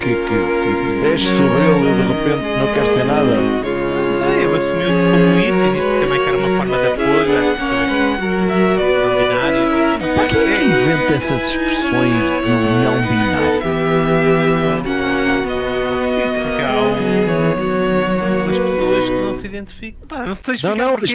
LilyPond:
<<
  \new Staff \with { instrumentName = "violin" } { \time 4/4 \tempo 4 = 99 ais'2 cis''4 dis''4~ | dis''2 cis''2~ | cis''2. dis''8 e''8 | fis''2 e''8 d''4 e''8~ |
e''8 fis''2 gis''4.~ | gis''8 fis''2 e''4.~ | e''8 fis''4 dis''2~ dis''8~ | dis''8 cis''2 b'4. | }
  \new Staff \with { instrumentName = "violin" } { \time 4/4 f'2 ais'2 | gis'4. fis'8 f'2 | gis'4 ais'8 b'8 cis''8 ais'8 b'8 gis'8~ | gis'8 cis''8 b'8 ais'4 b'4. |
ais'8 b'2. cis''8~ | cis''4. b'8 a'8 g'4.~ | g'8 fis'2. gis'8~ | gis'4 fis'2. | }
  \new Staff \with { instrumentName = "viola" } { \time 4/4 cis'1~ | cis'8 ais8 c'4 gis2 | cis'4 fis'2~ fis'8 e'8 | d'8 cis'4 fis'2 e'8~ |
e'8 dis'8 e'8 fis'8 dis'8 e'4.~ | e'4. dis'4 b4.~ | b8 cis'4 b2~ b8~ | b2 ais4 dis'4 | }
  \new Staff \with { instrumentName = "cello" } { \time 4/4 ais4. gis8 fis8 f8 fis8 dis8 | gis4 gis,4 cis2 | f4 fis8 gis8 ais8 fis8 b8 cis'8 | b8 ais8 gis8 fis4 b4 cis'8~ |
cis'8 b8 cis'8 dis'8 b8 e'8 dis'8 cis'8 | b8 a4 b4 e4.~ | e8 ais4 b4. ais8 gis8 | fis8 e8 fis2 b,4 | }
>>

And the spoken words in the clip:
que, que, que desce sobre ele e de repente não quer ser nada. Não sei, ele assumiu-se como isso e disse também que era uma forma de apoio às pessoas que, que não binárias. E, não sei. Mas quem é que É- inventa essas expressões do não binário? Oh, oh, oh, oh, filho, porque há um- umas pessoas que não se identificam. Pá, não sei Não, explicar não, a porquê.